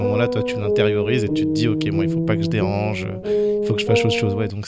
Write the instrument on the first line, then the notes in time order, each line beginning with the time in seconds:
tuba
0.00 B3
0.62 G#3
1.26 D#3
1.91 E3
2.59 F#3
3.23 G#3
3.87 A#3